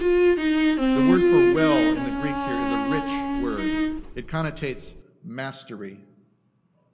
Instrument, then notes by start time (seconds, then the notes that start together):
viola
0.00 F4
0.37 D#4
0.77 C4
1.16 F4
1.55 D#4
1.95 C#4
3.57 D#4